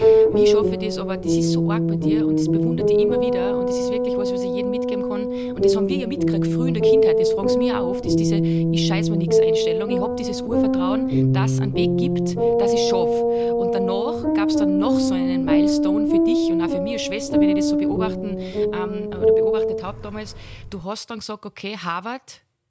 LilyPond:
\new Staff \with { instrumentName = "tuba" } { \time 4/4 \tempo 4 = 97 a8 gis8 fis4 e4~ e16 dis8. | e8 gis8 b2.~ | b4 g8 fis8 e4 a4 | b4 e2 a4 |
b4 c'4 c4 f4 | ais2. dis'8 d'8 | c'4 d'4 e'4 cis'4 | d'4 fis4 gis4 a4 | }